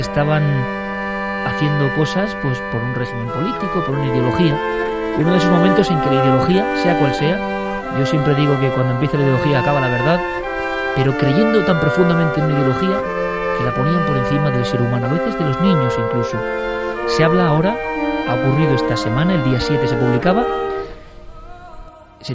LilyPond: <<
  \new Staff \with { instrumentName = "oboe" } { \time 4/4 \tempo 4 = 92 d''1~ | d''4 e''8 d''8 c''2 | d''4 e''4 g''2 | e''2 a''2 |
g''4 f''2 e''4 | d''2. e''4~ | e''4 f''4 d''4 g''4~ | g''4 f''2 dis''4 | }
  \new Staff \with { instrumentName = "flute" } { \time 4/4 b'1~ | b'2 a'2 | g'2. b'4 | c''1~ |
c''4 d''2 c''4~ | c''4 b'2 c''4~ | c''2 ais'2 | c''2 ais'8 gis'8 g'4 | }
  \new Staff \with { instrumentName = "cello" } { \time 4/4 g'1~ | g'4 gis'4 e'4 f'8 e'8 | d'4 c'4 d'4 g'4~ | g'2 f'2 |
g'4 a'4 g'2 | a'4 g'2.~ | g'4 f'2 dis'4~ | dis'2 d'4 ais4 | }
  \new Staff \with { instrumentName = "bassoon" } { \time 4/4 g1~ | g4 e4 a2 | b4 c'4 b4 g4 | c'4 c4 f4 f'4 |
e'4 d'4 b4 c'4 | f4 g2 c'4 | ais4 a4 ais4 dis'8 d'8 | c'8 ais8 gis4 ais4 dis4 | }
>>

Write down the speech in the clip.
estaban haciendo cosas pues por un régimen político, por una ideología, uno de esos momentos en que la ideología, sea cual sea, yo siempre digo que cuando empieza la ideología acaba la verdad, pero creyendo tan profundamente en una ideología que la ponían por encima del ser humano, a veces de los niños incluso. Se habla ahora, ha ocurrido esta semana, el día 7 se publicaba, Se